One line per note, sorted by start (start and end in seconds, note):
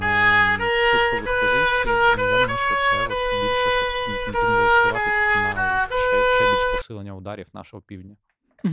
0.01 0.58 G#4
0.58 1.20 A#4
1.25 1.86 B4
1.86 2.16 A#4
2.16 2.47 B4
2.47 3.09 C#5
3.09 4.32 B4
4.33 4.93 A#4
4.93 5.55 G#4
5.55 5.86 F#4
5.90 6.82 B4